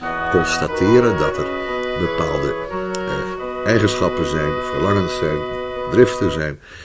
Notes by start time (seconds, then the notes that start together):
0.00 E2 B3 F#4 D#5
0.65 D#3 F#4 B4
1.00 A#4 C#5
1.32 C#3 B4 D#5
1.65 B2
2.01 E3 G#4 C#5
2.68 F#3 F#4 A#4
3.37 B2 B4 D#5
5.73 B3